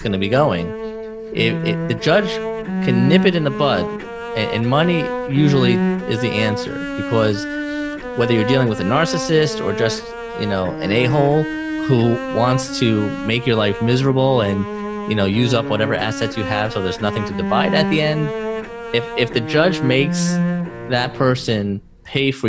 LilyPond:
\new Staff \with { instrumentName = "cello" } { \time 4/4 \tempo 4 = 90 a2 e4 a4 | fis4 gis4 ais4 b4 | fis4 b4 cis'4 d'4 | b4 c'4 a4 ais4 |
dis4 dis'4 c'4 cis'4 | ais4 gis2 cis4 | cis'8 c'8 ais8 gis8 g4 a4 | ais4 dis4 f4 ais,4 | }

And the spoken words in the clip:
going to be going, it, it, the judge can nip it in the bud. And, and money usually is the answer because whether you're dealing with a narcissist or just, you know, an a hole who wants to make your life miserable and you know use up whatever assets you have so there's nothing to divide at the end. If if the judge makes that person pay for